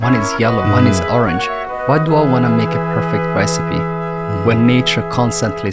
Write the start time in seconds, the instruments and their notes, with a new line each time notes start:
0.00 double bass C#4, trombone E4, oboe G#4, flute C#5
0.19 oboe A#4
0.40 double bass B3, trombone F#4, oboe B4, flute D#5
0.80 double bass A#3, trombone G#4, flute E5
1.02 double bass G#3
1.24 double bass A#3, trombone F#4, oboe C#5, flute F#5
1.47 flute E5
1.68 double bass B3, oboe B4, flute D#5
2.07 double bass E3, trombone G#4, flute E5